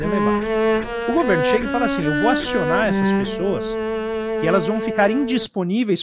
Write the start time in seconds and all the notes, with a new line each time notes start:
0.02 G#3
0.42 A3
0.83 A#3
1.20 B3
1.63 C#4
2.03 D4
2.44 B3
2.85 G3
3.24 A3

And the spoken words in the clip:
elevados. O governo chega e fala assim: eu vou acionar essas pessoas e elas vão ficar indisponíveis